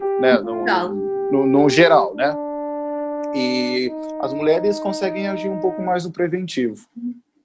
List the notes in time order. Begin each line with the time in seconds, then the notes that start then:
0.00 G4
0.42 F4
0.86 G4
2.12 D4
3.81 D#4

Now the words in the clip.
né, no, no, no geral, né? E as mulheres conseguem agir um pouco mais no preventivo.